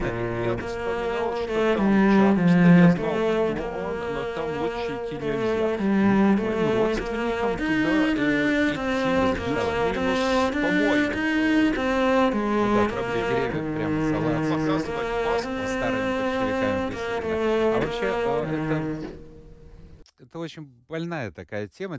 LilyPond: \new Staff \with { instrumentName = "cello" } { \time 4/4 \tempo 4 = 101 ais,4 ais4. a8 g4 | f4 a4 ais2~ | ais8. a4 g4 a4 ais16~ | ais8. dis'4 d'4 c'4 ais16~ |
ais8. c'4 d'4 dis'4 c'16~ | c'8. gis4 ais4 dis4~ dis16~ | dis4 ais4 c'2~ | c'8 ais8 a4 ais4 dis4 | }